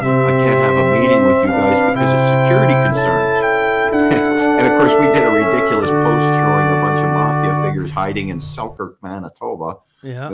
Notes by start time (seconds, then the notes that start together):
0.00 C3 C4 G4 E5
1.00 C4 C5
1.46 D4 B4 F5
1.93 C3 E4 C5 G5
2.92 C#4 A4 A5
3.42 G5
3.91 D4 F#5
4.38 D4
4.86 A3 E5
5.35 C#4
5.81 D3 F#4 D5